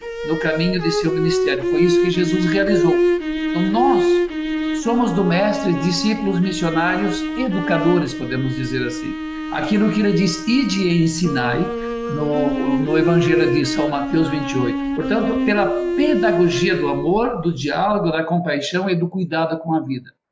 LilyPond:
\new Staff \with { instrumentName = "viola" } { \time 4/4 \tempo 4 = 112 ais'4. gis'8 fis'4 f'4 | dis'4 f'4 dis'4 f'4 | dis'4 cis'2. | dis'2 d'4 dis'4~ |
dis'1~ | dis'4 ais2 c'4 | f'4. dis'8 cis'2 | c'4 f'2. | }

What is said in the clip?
no caminho de seu ministério. Foi isso que Jesus realizou. Então, nós somos do Mestre discípulos missionários, educadores, podemos dizer assim. Aquilo que ele diz, ide e ensinai, no, no Evangelho de São Mateus 28. Portanto, pela pedagogia do amor, do diálogo, da compaixão e do cuidado com a vida.